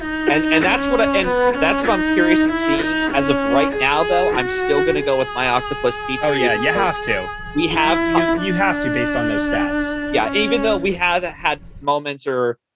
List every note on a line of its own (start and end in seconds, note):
0.00 0.62 D#4
0.64 1.24 C#4
1.24 1.54 B3
1.54 1.85 C#4
1.87 2.49 D#4
2.49 2.79 E4
2.82 3.10 D#4
3.10 3.71 C#4
3.71 4.33 G#4
4.35 4.97 F#4
4.97 7.75 G#4
7.75 8.36 E4
8.36 10.22 D4
10.23 10.85 C#4